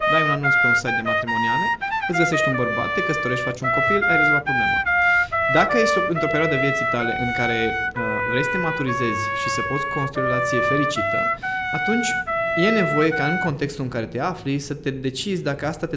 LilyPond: \new Staff \with { instrumentName = "trumpet" } { \time 4/4 \tempo 4 = 142 dis''4 f''4 g''8 dis''8 ais''4~ | ais''16 g''16 a''16 g''16 f''8 dis''8 d''2~ | d''8 e''4 f''4 g''4 f''8~ | f''8 e''4 d''4 e''4.~ |
e''8 fis''2~ fis''16 b'4~ b'16~ | b'4 cis''2. | d''2 e''4 fis''4~ | fis''4 e''2 fis''4 | }